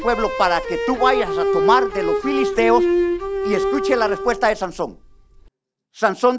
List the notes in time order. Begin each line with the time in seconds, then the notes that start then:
0.00 C5
0.64 A#4
0.96 G#4
1.25 G4
1.91 G#4
2.22 G4
2.58 F4
3.19 G4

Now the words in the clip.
pueblo, para que tú vayas a tomar de los filisteos. Y escuche la respuesta de Sansón. Sansón